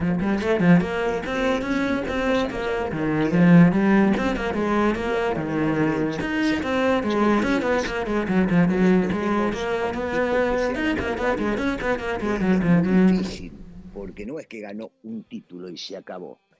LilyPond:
\new Staff \with { instrumentName = "cello" } { \time 4/4 \tempo 4 = 145 f8 g8 a8 f8 ais4 c'4 | cis'4 c'4 ais4 dis4 | f4 g4 c'8 ais8 gis4 | ais4 dis2 dis'4 |
c'4 gis4 cis'8 b8 ais8 gis8 | fis8 f8 fis4 gis4 ais4 | b2 dis'8 ais8 b8 gis8 | cis'8 b8 ais8 gis8 fis8 f8 fis4 | }